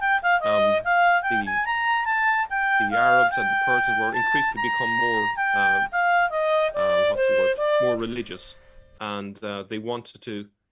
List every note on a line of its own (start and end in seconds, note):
0.00 0.21 G5
0.22 0.40 F5
0.40 0.81 D#5
0.84 1.22 F5
1.22 1.42 G5
1.45 1.65 G#5
1.65 2.05 A#5
2.05 2.46 A5
2.49 2.90 G5
2.90 3.30 F5
3.30 4.12 G5
4.12 4.53 A5
4.55 5.36 A#5
5.36 5.87 G5
5.91 6.29 F5
6.29 6.71 D#5
6.73 7.15 D5
7.15 7.56 C5
7.57 7.98 D5